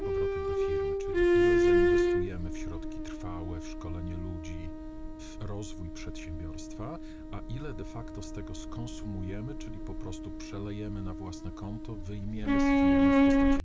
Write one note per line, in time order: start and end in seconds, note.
0.00 1.13 G4
1.13 2.26 F4
2.26 12.45 D#4
12.45 13.58 C#4